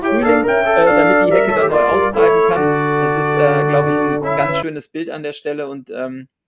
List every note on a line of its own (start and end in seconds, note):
0.00 0.21 E4
0.00 0.22 G4
0.00 0.25 C#5
0.00 0.24 G5
0.22 0.46 D4
0.22 0.43 A4
0.22 0.46 D5
0.22 0.45 F5
0.43 0.89 C#4
0.43 0.64 A#4
0.43 0.86 E5
0.43 0.85 G5
0.65 1.28 A4
0.85 1.28 D4
0.85 1.48 D5
0.85 1.27 F5
1.28 1.49 G3
1.28 1.49 A#4
1.28 1.71 E5
1.48 1.70 A3
1.48 1.59 A4
1.48 1.69 C#5
1.60 1.70 G4
1.69 1.90 A#3
1.69 2.12 F4
1.69 1.90 D5
1.69 2.15 D5
1.90 2.11 G3
1.90 2.12 A#4
2.13 2.56 A3
2.13 2.53 E4
2.13 4.44 A4
2.13 2.54 C#5
2.53 3.81 D3
2.53 4.21 F#4
2.53 4.22 D5
3.83 4.21 D4
4.21 4.63 C#4
4.21 4.63 E4
4.21 4.63 E5
4.44 4.63 B4